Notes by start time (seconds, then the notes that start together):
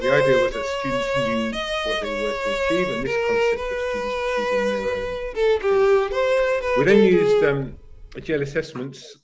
0.00 C5
0.51 C#5
1.52 D#5
2.03 C#5
3.05 A#4
3.56 B4
5.34 A4
5.61 G4
6.11 C5
6.61 B4
6.87 A4
7.12 G#4